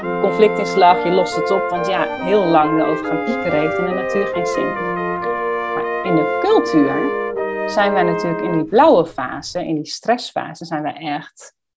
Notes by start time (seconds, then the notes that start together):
0.00 F3 C4 A4 F5
0.87 A#3 D4 A#4
1.30 A3 F4 C5
1.73 A#3 D5 G5
1.95 D#4
2.07 D4
2.17 C4 D#4 C5
2.40 D4 A#4
2.60 D#4 F4 A4 C5
2.84 G4
3.02 D4 G#4 B4 F5
3.25 C4 C5
3.47 B3 G4 D5
3.70 G3
3.89 C4 C5 D#5
4.09 A#3
4.33 A3 F4 F5
4.54 G3 D#5
4.75 F3 A#4 D5
4.96 A4 D#5
5.18 A#3 A#4 D5
5.83 D#5
6.04 A3 C5 F5
6.48 A#3 A#4 D5
6.91 G#3
7.32 G3 D#4 D#5
7.78 G#3 G#4 C5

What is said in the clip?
conflictinslag, je lost het op, want ja, heel lang erover gaan piekeren heeft in de natuur geen zin. Maar in de cultuur zijn wij natuurlijk in die blauwe fase, in die stressfase, zijn wij echt,